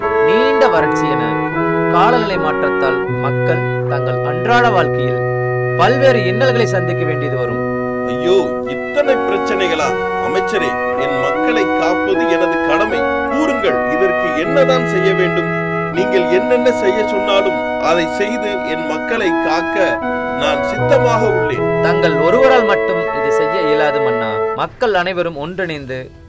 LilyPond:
<<
  \new Staff \with { instrumentName = "trumpet" } { \time 4/4 \tempo 4 = 78 cis''4 b'2 ais'4 | b'4 dis''2.~ | dis''2.~ dis''16 e''8 fis''16~ | fis''4.~ fis''16 dis''8 e''8 fis''4 gis''16~ |
gis''8. fis''8 e''8 dis''4 e''4~ e''16~ | e''8. fis''2.~ fis''16~ | fis''4 gis''4 fis''2 | e''1 | }
  \new Staff \with { instrumentName = "horn" } { \time 4/4 a'2 gis'4 fis'4~ | fis'1~ | fis'1~ | fis'8. ais'4 b'2~ b'16~ |
b'8. cis''4 b'2~ b'16~ | b'1~ | b'2~ b'8 cis''8 b'8 a'8 | gis'4 cis''2. | }
  \new Staff \with { instrumentName = "trombone" } { \time 4/4 e'4 fis'4 e'4 cis'4 | b1~ | b2.~ b8. cis'16~ | cis'8. fis'2. e'16~ |
e'8. cis'4 fis'4 gis'4~ gis'16~ | gis'8. dis'2.~ dis'16~ | dis'4 e'2 dis'4 | e'2 a'2 | }
  \new Staff \with { instrumentName = "tuba" } { \time 4/4 a4 dis4 e4 fis4 | b,1~ | b,4.~ b,16 b2 ais16~ | ais8. fis4 b8 cis'8 dis'4 e'16~ |
e'8. ais4 b4 e4~ e16~ | e8. b2.~ b16~ | b4 e'4 b4 b,4 | e4 a2. | }
>>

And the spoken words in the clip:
நீண்ட வறட்சி என காலநிலை மாற்றத்தால் மக்கள் தங்கள் அன்றாட வாழ்க்கையில் பல்வேறு இன்னல்களை சந்திக்க வேண்டியது வரும். ஐயோ இத்தனை பிரச்சனைகளா? அமைச்சரே என் மக்களை காப்பது எனது கடமை. கூறுங்கள் இதற்கு என்னதான் செய்ய வேண்டும்? நீங்கள் என்னென்ன செய்ய சொன்னாலும் அதை செய்து என் மக்களை காக்க நான் சித்தமாக உள்ளேன். தங்கள் ஒருவரால் மட்டும் இதை செய்ய இயலாது மன்னா. மக்கள் அனைவரும் ஒன்றிணைந்து